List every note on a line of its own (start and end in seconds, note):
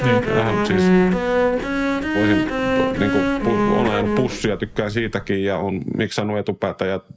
0.00 0.23 B3
0.25 0.46 A3
0.46 0.69 G#3
0.69 1.12 F#3
1.12 1.57 B3
1.62 2.02 C#4
2.02 2.47 D#4
2.49 2.94 C4
2.97 3.40 C#4
3.40 3.85 G#3
3.87 4.04 A#3
4.04 4.27 G#3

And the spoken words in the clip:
Niin. Vähän siis voisin, niin kuin, on ajanut pussia, tykkään siitäkin ja on miksannut etupäätä ja